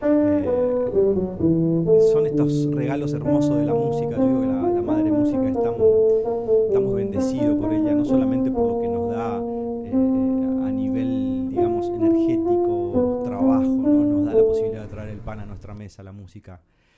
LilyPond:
\new Staff \with { instrumentName = "tuba" } { \time 4/4 \tempo 4 = 130 d'4 b4 g8 fis8 e4 | a4 d2 d'4 | ais4 c'4 f'8 dis'8 d'8 c'8 | ais8 a4 ais8 a8 g4 c'8 |
d'8 dis'8 d'8 c'4 ais4.~ | ais4. c'2~ c'8~ | c'4 f'4 e'4 f'4 | b4 c'4 d'4 a4 | }